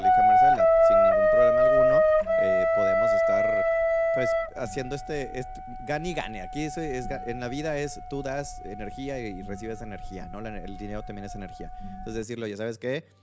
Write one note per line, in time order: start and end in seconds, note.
0.00 0.56 F#5
0.57 1.11 E5
1.11 2.22 D#5
2.25 4.46 E5
4.46 12.23 F#5